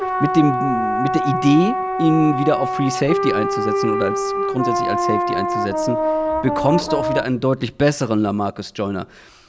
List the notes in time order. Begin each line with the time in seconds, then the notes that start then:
0.00 F#4
3.07 G4
4.57 F4
5.69 D#4
6.45 D4
6.86 D#4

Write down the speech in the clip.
mit dem, mit der Idee, ihn wieder auf Free Safety einzusetzen oder als, grundsätzlich als Safety einzusetzen, bekommst du auch wieder einen deutlich besseren Lamarcus Joyner.